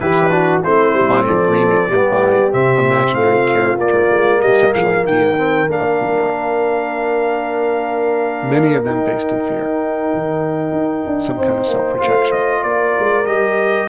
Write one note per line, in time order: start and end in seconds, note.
0.00 0.63 E3
0.00 0.29 E4
0.00 0.31 G4
0.00 0.62 B4
0.29 0.61 D4
0.29 0.62 F#4
0.62 0.93 A3
0.62 1.91 C4
0.62 1.26 E4
0.62 1.26 C5
0.93 1.25 G3
1.26 1.88 F3
1.26 1.89 A4
1.26 2.52 D5
1.88 2.51 G3
1.88 2.51 B3
1.88 3.15 G4
2.51 3.15 C3
2.51 3.78 C4
2.51 3.14 E5
3.14 3.78 A3
3.14 4.42 F4
3.14 3.77 F5
3.78 4.09 A#3
3.78 5.36 A#3
3.78 4.41 D5
4.11 4.41 G#3
4.41 4.72 G3
4.41 4.72 G4
4.41 4.72 D#5
4.72 5.04 F3
4.72 5.04 G#4
4.72 5.05 F5
5.04 5.68 D#3
5.04 11.36 A#4
5.04 5.69 G5
5.36 5.68 C4
5.68 8.84 A#3
5.68 8.83 D4
5.68 8.84 F5
8.83 11.97 D#4
8.83 10.12 D#4
8.83 12.00 G5
10.13 10.72 D#3
10.72 11.03 D#4
11.06 11.38 D4
11.36 11.67 C4
11.36 12.62 C5
11.67 11.99 A#3
11.97 12.63 A3
11.97 13.24 F4
11.97 12.31 F5
12.31 12.63 D#5
12.63 12.95 A#3
12.63 13.87 A#4
12.63 13.26 D5
12.99 13.26 G#3
13.26 13.87 G3
13.26 13.87 G4
13.26 13.87 D#5